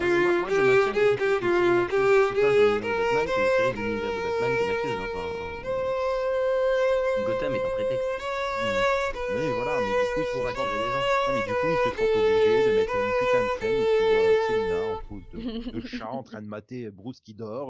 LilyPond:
\new Staff \with { instrumentName = "violin" } { \time 4/4 \tempo 4 = 128 f'4 g'4 gis'8 g'8 f'4 | g'4 gis'4 ais'4 c''4 | ais'1 | c''1~ |
c''4. cis''2 b'8~ | b'2~ b'8 cis''4.~ | cis''8 b'4 a'2 b'8~ | b'4 a'2. | }